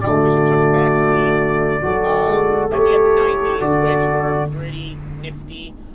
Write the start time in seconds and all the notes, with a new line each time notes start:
0.00 D3 A3 F#4 D5
1.81 F#3 F#4 A4
2.26 G#3
2.70 A3 G4 C#5
3.60 D3 F#4 D5